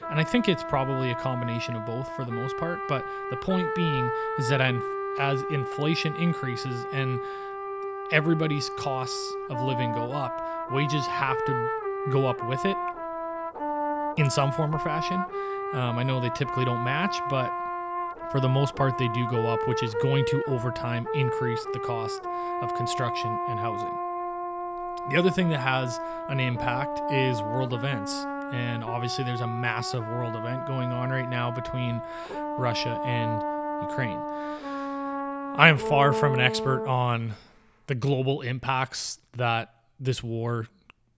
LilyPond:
\new Staff \with { instrumentName = "trombone" } { \time 4/4 \tempo 4 = 52 e'2 g'4 a'4 | g'1~ | g'16 d'8 e'8 f'8 a'8 g'8 f'8 e'8 d'16~ | d'16 e'8 f'8 g'8 e'8 f'4. e'16~ |
e'16 f'8 a'8 ais'8 e'8 a'8 g'8 f'8.~ | f'2 e'4 d'4 | cis'4 fis'4 e'2 | d'2 cis'4 a4 | }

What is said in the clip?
And I think it's probably a combination of both for the most part. But the point being is that as inflation increases and everybody's costs of living go up, wages have to go up with it in some form or fashion. Um, I know they typically don't match, but for the most part, they do go up, which is going to over time increase the cost of construction and housing. The other thing that has an impact is world events. And obviously, there's a massive world event going on right now between Russia and Ukraine. I am far from an expert on the global impacts that this war